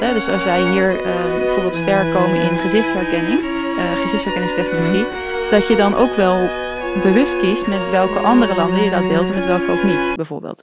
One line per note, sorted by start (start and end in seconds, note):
0.00 0.89 A#3
0.00 0.85 C#4
0.00 0.86 C#5
0.00 0.86 F#5
0.86 1.73 B3
0.86 1.70 F#4
0.86 3.39 B4
0.86 1.74 D#5
1.70 2.57 E3
1.70 4.24 E4
1.70 3.42 G#5
2.58 2.98 E4
2.98 3.40 D#4
3.41 4.24 C#4
3.41 4.26 C#5
3.41 4.67 A#5
4.24 5.09 D4
4.24 6.78 F#4
4.24 5.11 B4
4.67 5.94 F#5
5.12 5.93 A#3
5.12 5.97 A#4
5.93 7.62 B3
5.93 6.80 D#5
5.93 7.63 G#5
6.80 7.67 F4
6.80 9.74 C#5
7.63 8.07 A#3
7.63 9.34 F#4
7.63 9.32 A#5
8.07 8.48 G#3
8.48 9.33 F#3
9.33 10.16 C#4
9.33 10.16 F4
9.33 10.16 G#5
9.74 10.16 B4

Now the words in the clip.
Hè? Dus als wij hier uh, bijvoorbeeld ver komen in gezichtsherkenning, uh, gezichtsherkenningstechnologie, mm -hmm. dat je dan ook wel bewust kiest met welke andere landen je dat deelt en met welke ook niet, bijvoorbeeld.